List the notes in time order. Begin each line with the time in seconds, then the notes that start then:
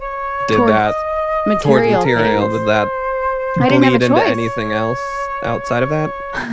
0.00 C#5
0.83 D#5
1.63 G#4
2.03 A#4
2.40 C5
4.00 C#5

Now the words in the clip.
Did Towards that towards material material? things. Did that I didn't have a bleed into choice. anything else outside of that?